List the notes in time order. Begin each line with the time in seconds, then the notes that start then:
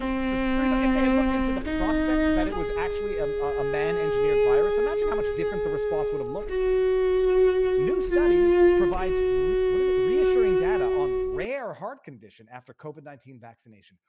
0.00 C4
1.65 D#4
2.51 G#4
6.48 F#4
8.09 F4
8.99 F#4